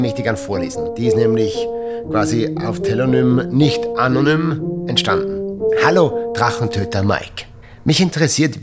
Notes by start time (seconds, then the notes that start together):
0.00 C#4
0.53 C4
0.74 A#3
1.02 A3
1.53 A#3
2.05 D#3
2.54 F3
2.80 G3
3.07 A3
3.29 F3
3.60 A#3
4.07 D#3
4.61 F3
5.07 G3
5.59 A3
6.09 A#3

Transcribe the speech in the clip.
möchte ich gern vorlesen. Die ist nämlich quasi auf Telonym nicht anonym entstanden. Hallo, Drachentöter Mike. Mich interessiert,